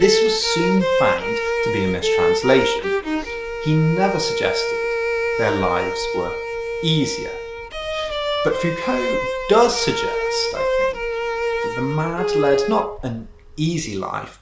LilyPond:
\new Staff \with { instrumentName = "violin" } { \time 4/4 \tempo 4 = 148 a'4 ais'4 c''4 ais'4~ | ais'4 a'4 ais'4 g'8 dis'8 | ais'1~ | ais'1~ |
ais'2. dis''4 | d''4 c''2. | ais'2 c''4 ais'4~ | ais'2 gis'2 | }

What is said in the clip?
this was soon found to be a mistranslation. He never suggested their lives were easier. But Foucault does suggest, I think, that the mad led not an easy life,